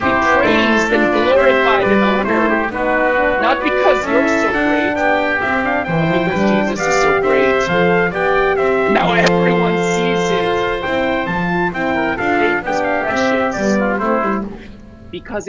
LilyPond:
<<
  \new Staff \with { instrumentName = "trumpet" } { \time 4/4 \tempo 4 = 133 c''2 d''4 e''4 | d''4 c''4 b'4. cis''8 | d''4 e''4 fis''4 g''4 | e''8 f''8 g''2 f''4 |
e''4 f''4 g''4 e''4 | f''1 | g''4 a''4 g''4 f''4 | g''8 f''8 e''4 d''4 c''4 | }
  \new Staff \with { instrumentName = "oboe" } { \time 4/4 g'4 a'4. b'8 c''4 | b'4 a'8 g'8 fis'2 | b'4 a'2 g'4~ | g'4 c''4 b'8. c''16 d''4 |
c''2 d''4 c''4~ | c''1~ | c''2~ c''8 ais'8 a'4 | g'2~ g'8 f'8 e'4 | }
  \new Staff \with { instrumentName = "horn" } { \time 4/4 e'2 f'4 g'4~ | g'8 fis'8 e'4 dis'4 d'8 e'8 | fis'4 e'4 d'2 | c'8 d'8 e'4 d'4 g'4~ |
g'4 a'4 g'2 | a'1 | e'4 f'4 e'4 f'4 | d'4 c'4 b4 c'8 e'8 | }
  \new Staff \with { instrumentName = "double bass" } { \time 4/4 c'8 b8 a4 d'4 c'4 | g4 a4 b2~ | b4 cis'4 d'4 b4 | c'4 e8 f8 g4 b4 |
c'4 f4 b4 c'4 | f2. f'4 | c'4 f4 c'4 d'4 | b4 c'4 g4 a8 g8 | }
>>